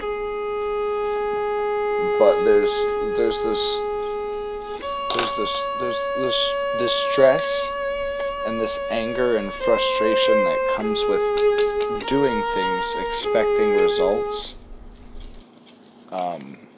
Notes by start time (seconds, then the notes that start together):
0.00 G#4
4.81 C#5
9.60 C5
10.81 G#4
12.02 A#4
13.23 G#4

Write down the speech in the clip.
but there's there's this there's this there's this this stress and this anger and frustration that comes with doing things expecting results um,